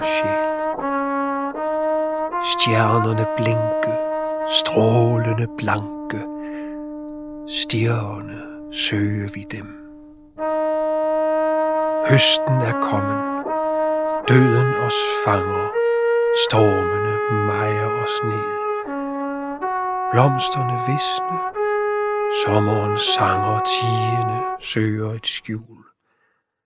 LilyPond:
\new Staff \with { instrumentName = "trombone" } { \time 4/4 \tempo 4 = 78 dis'4 cis'4 dis'4 f'4 | dis'2. d'4~ | d'1~ | d'4. dis'2~ dis'8~ |
dis'8 cis'4 dis'4 gis'4.~ | gis'8 ais'4 gis'2~ gis'8~ | gis'8 cis'4 fis'2~ fis'8 | gis'2 fis'2 | }